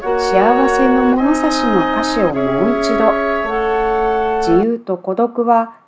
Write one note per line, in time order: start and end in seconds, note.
0.00 1.16 A#3
0.00 1.18 F#4
0.00 1.15 C#5
0.00 1.16 F#5
1.16 2.32 C4
1.16 2.31 D#4
1.16 2.32 D#5
1.16 2.32 G#5
2.31 3.43 C#4
2.31 3.46 G#4
2.31 4.63 C#5
2.31 3.48 E5
3.43 4.59 A3
3.43 4.63 A4
3.43 4.63 F#5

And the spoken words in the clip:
幸せの物差しの歌詞をもう一度。自由と孤独は